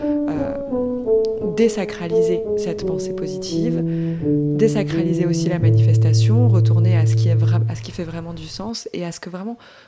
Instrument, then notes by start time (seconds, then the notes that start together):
tuba
0.00 D4
0.36 C#4
0.70 B3
1.05 A3
1.40 G#3
2.09 A3
2.44 G#3
2.81 F#3
3.49 E3
4.22 D3
4.89 E3
5.60 A2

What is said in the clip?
euh, désacraliser cette pensée positive, désacraliser aussi la manifestation, retourner à ce qui, est à ce qui fait vraiment du sens et à ce que vraiment